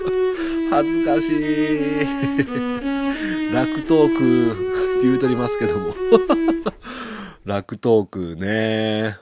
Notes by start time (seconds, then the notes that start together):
0.00 F#4
0.36 E4
1.41 D#4
1.75 C#4
2.47 B3
2.81 C#4
3.14 D#4
3.87 E4
4.53 F#4
5.23 G#4
5.95 F#4
6.28 E4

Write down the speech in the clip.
恥ずかしい。楽トークって言うとりますけども。楽トークね。